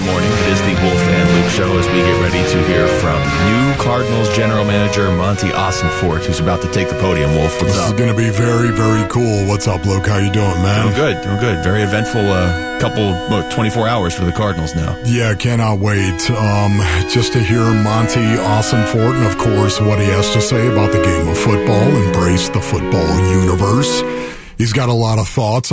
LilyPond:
<<
  \new Staff \with { instrumentName = "violin" } { \time 4/4 \tempo 4 = 79 dis''4 f''4 cis''4 dis''4 | f''4 dis''2 fis''4 | dis''2. e''4 | fis''1~ |
fis''1~ | fis''4 gis''2. | fis''4 e''8 dis''4. cis''4 | b'2 ais'4 b'4 | }
  \new Staff \with { instrumentName = "violin" } { \time 4/4 c''2~ c''8 ais'4 c''8 | cis''4 c''4 b'4 cis''4 | b'2.~ b'8 ais'8 | b'1~ |
b'1~ | b'2. e''4~ | e''8 dis''8 cis''4. c''8 gis'4~ | gis'2 fis'2 | }
  \new Staff \with { instrumentName = "viola" } { \time 4/4 gis'4 a'4 f'4 fis'4 | gis'2. fis'4~ | fis'2. e'4 | dis'1~ |
dis'1~ | dis'4 e'4 fis'4 e'8 dis'8 | cis'8 dis'8 e'8 fis'8 gis'4 e'4 | dis'4 cis'2 b4 | }
  \new Staff \with { instrumentName = "cello" } { \time 4/4 gis8 g8 f4 ais4 dis4 | cis4 gis2 ais4 | b2. cis'4 | b1~ |
b1~ | b4 e'4 dis'4 cis'8 b8 | ais8 c'8 cis'4 gis4 cis'4 | gis8 fis8 f8 cis8 fis4 dis4 | }
>>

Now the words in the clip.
morning. It is the Wolf and Luke show as we get ready to hear from new Cardinals general manager Monti Ossenfort, who's about to take the podium. Wolf, what's This is going to be very, very cool. What's up, Luke? How you doing, man? Doing good, doing good. Very eventful uh, couple, what, 24 hours for the Cardinals now. Yeah, cannot wait. Um, just to hear Monti Ossenfort and, of course, what he has to say about the game of football, embrace the football universe. He's got a lot of thoughts,